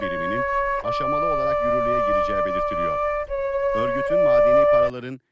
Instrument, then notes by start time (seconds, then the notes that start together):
flute
0.00 C#5
0.83 D5
3.28 C#5
4.08 D5